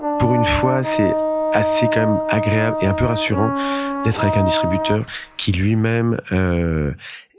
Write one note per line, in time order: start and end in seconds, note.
0.00 0.82 D4
0.82 3.30 D#4
3.30 4.14 C#4
4.17 5.00 D#4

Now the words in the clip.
pour une fois, c'est assez quand même agréable et un peu rassurant d'être avec un distributeur qui lui-même euh,